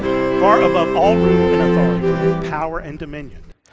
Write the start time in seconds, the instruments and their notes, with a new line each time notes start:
0.00 cello C3, viola G3, violin E4 C5
0.99 cello F2, viola F3, violin C4 A4
1.52 cello F3
2.00 cello E3, viola G3, violin G4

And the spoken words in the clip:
far above all rule and authority, power and dominion,